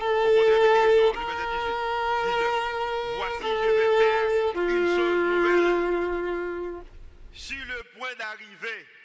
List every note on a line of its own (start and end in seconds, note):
0.00 1.13 A4
1.14 3.41 A#4
3.41 4.54 A4
4.54 6.80 F4